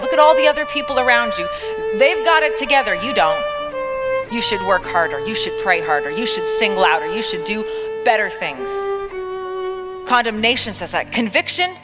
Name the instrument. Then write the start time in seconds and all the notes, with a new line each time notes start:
violin
0.00 C5
0.52 D5
1.60 A4
2.65 D5
3.72 C5
4.29 A#4
4.83 A4
8.56 G4
9.11 F#4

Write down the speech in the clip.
Look at all the other people around you. They've got it together. You don't. You should work harder. You should pray harder. You should sing louder. You should do better things. Condemnation says that. Conviction